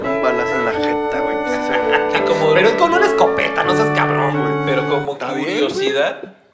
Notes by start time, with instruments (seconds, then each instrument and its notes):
0.00 tuba C#4, trombone E4, horn A4, trumpet E5
0.71 trombone D4, tuba D4, trumpet F#5
1.12 tuba C#4
1.45 tuba B3, horn B4
1.82 tuba A3
2.16 tuba G3, trumpet E5
2.89 tuba A3, trombone C#4, horn A4
3.25 trumpet D5
3.63 tuba D3, trombone F#4
4.30 trombone C#4, trumpet F#5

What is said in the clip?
Un balazo en la jeta, güey, que sí se lo mató. Que como, Pero es con una escopeta, no seas cabrón, güey. pero como Está bien, curiosidad,